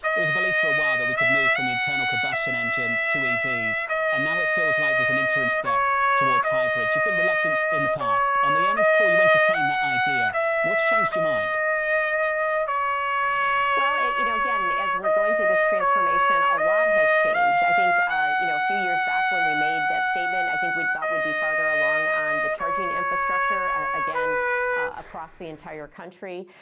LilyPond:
\new Staff \with { instrumentName = "trumpet" } { \time 4/4 \tempo 4 = 77 dis''4. e''8 fis''4 e''4~ | e''4 dis''2~ dis''16 cis''8.~ | cis''16 dis''2 cis''4 dis''8.~ | dis''16 fis''4 e''4 dis''4.~ dis''16~ |
dis''16 cis''2. dis''8.~ | dis''16 cis''4 dis''4 f''4 fis''8.~ | fis''2. dis''4~ | dis''4 cis''2 b'4 | }